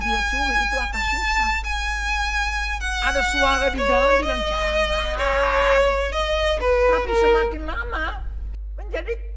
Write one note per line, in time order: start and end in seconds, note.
0.00 0.92 G#5
0.92 1.63 A5
1.63 2.80 G#5
2.80 3.74 F#5
3.77 4.22 C#5
4.22 5.17 D#5
5.17 6.12 C#5
6.12 6.59 D#5
6.60 7.06 B4
7.06 7.53 A#4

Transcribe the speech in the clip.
dia curi itu akan susah. Ada suara di dalam bilang jangan. Tapi semakin lama menjadi